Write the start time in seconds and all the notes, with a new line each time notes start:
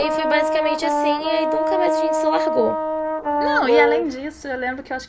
0.00 D#4
0.81 D4
1.22 D#4
3.23 D4
3.64 A#3